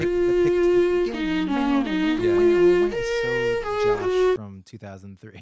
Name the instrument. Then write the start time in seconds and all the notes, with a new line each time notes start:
viola
0.00 F4
1.13 D#4
1.47 C#4
1.85 D#4
2.18 F4
2.91 A#4
3.63 G#4
4.00 F#4